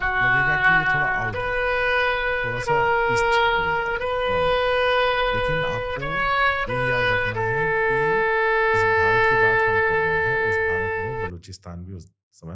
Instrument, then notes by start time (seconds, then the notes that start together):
oboe
0.00 F#4
1.33 B4
2.66 A#4
3.99 B4
6.00 C#5
6.68 B4
7.34 A4